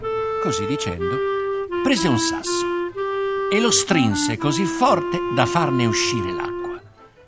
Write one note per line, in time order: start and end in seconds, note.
0.01 0.97 A4
0.97 1.68 G4
1.68 1.92 F4
1.93 2.42 E4
2.42 2.91 F4
2.94 3.87 G4
3.87 4.09 C4
4.09 4.33 D4
4.36 4.85 E4
4.85 6.79 F4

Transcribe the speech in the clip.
Così dicendo, prese un sasso e lo strinse così forte da farne uscire l'acqua.